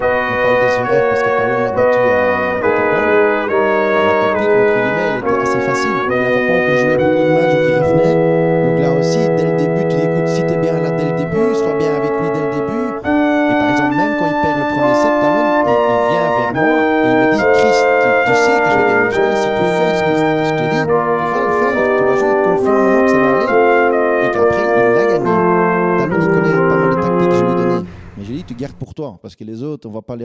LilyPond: <<
  \new Staff \with { instrumentName = "trumpet" } { \time 4/4 \tempo 4 = 69 dis''4 cis''4 dis''4 b'4 | cis''4 b'4 cis''4 dis''4 | fis''4 e''2.~ | e''2. fis''4 |
a''2 ais''4 g''4 | f''2 g''2 | d''2 dis''4 f''8 dis''8 | d''4 c''4 ais'4 gis'4 | }
  \new Staff \with { instrumentName = "horn" } { \time 4/4 b'4 cis''4 b'4 dis'4 | ais'4 gis'4 fis'2~ | fis'4 gis'2.~ | gis'4 a'2.~ |
a'4 d''2 ais'4 | c''4 ais'2.~ | ais'8 gis'8 g'2 f'4~ | f'2 g'4 f'4 | }
  \new Staff \with { instrumentName = "trombone" } { \time 4/4 fis'2. gis'4 | dis'2 cis'4 b4~ | b1~ | b4 cis'2 d'4~ |
d'4 f'2 dis'4~ | dis'4 d'4 dis'2 | f'4 dis'8 d'8 c'2 | ais4 a4 g8 c'4. | }
  \new Staff \with { instrumentName = "tuba" } { \time 4/4 b4 ais4 b4 ais8 gis8 | g4 gis4 ais4 b4 | dis4 e2.~ | e4 a2 d'4~ |
d'2 ais4 dis'4 | a4 ais8 gis8 g8 f8 dis4 | ais4 b4 c'4 a4 | ais4 f4 e4 f4 | }
>>